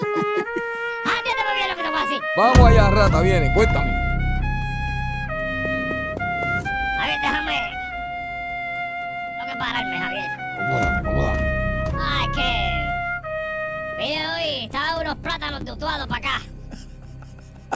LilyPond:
\new Staff \with { instrumentName = "trumpet" } { \time 4/4 \tempo 4 = 136 gis'4 ais'2 c''4 | cis''4 dis''4 c''4 f''4~ | f''4. fis''8 gis''2 | dis''2 f''4 g''4 |
gis''4 f''8 fis''8 f''2~ | f''2 fis''4 gis''8 fis''8 | f''4 dis''2 cis''4 | f''2 dis''2 | }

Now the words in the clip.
Ah, te muy bien lo que te voy a decir. Vamos allá, rata, viene, cuéntame. A ver, déjame. Tengo que pararme, Javier. Acomódame, acomódame. Ah, es que. Vine hoy, estaba unos plátanos dutuados para acá.